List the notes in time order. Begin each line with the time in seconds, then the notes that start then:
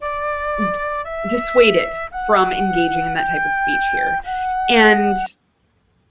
0.00 D5
1.04 E5
2.11 F#5
3.15 G5
4.23 F#5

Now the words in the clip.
d- dissuaded from engaging in that type of speech here, and